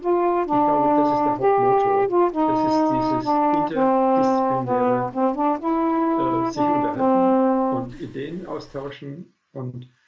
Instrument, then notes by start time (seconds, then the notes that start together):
saxophone
0.00 F4
0.46 D4
1.38 G4
2.07 F4
2.31 D#4
3.22 D4
3.72 C4
4.64 B3
5.13 C4
5.34 D4
5.59 E4
6.52 D4
6.95 C4